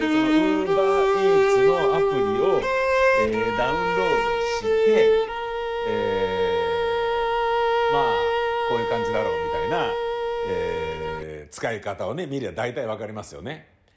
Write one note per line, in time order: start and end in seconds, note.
0.00 0.65 D#4
0.65 2.62 G4
2.62 3.28 C5
3.32 4.62 A#4
4.62 5.27 A4
5.27 11.21 A#4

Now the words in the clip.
で、そのウーバーイーツのアプリを、えーダウンロードして、えー、まあ、こういう感じだろうみたいな、えー、使い方をね、見れば大体わかりますよね。